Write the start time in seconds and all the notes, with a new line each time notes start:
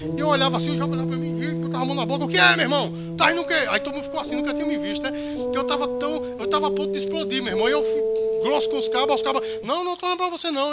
0.00 E3
3.19 C#4
4.28 D4
5.35 B3
6.40 G3
7.48 A3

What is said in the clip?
E eu olhava assim, o jovem olhava para mim, ria, botava a mão na boca. O que é, meu irmão? Tá rindo o quê? Aí todo mundo ficou assim, nunca tinha me visto, né? Que eu estava tão. Eu estava a ponto de explodir, meu irmão. E eu fui grosso com os cabos, os cabos. Não, não estou lembrando você, não.